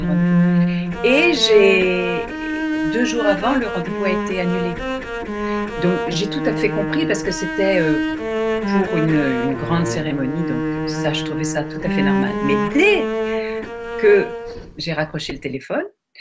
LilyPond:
\new Staff \with { instrumentName = "cello" } { \time 4/4 \tempo 4 = 132 f2 ais4 a4 | ais4 dis'2 d'8 c'8 | ais8 gis4 ais4 c'8 ais8 gis8~ | gis8 ais4 dis2~ dis8 |
dis'2 a4 g8 a8 | ais4 ais,4 dis2~ | dis2 g4 gis4 | a2 ais2 | }